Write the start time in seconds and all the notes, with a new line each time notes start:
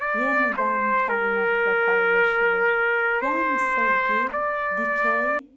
0.00 D5
0.56 C5
1.09 A#4
3.21 C5
4.32 D5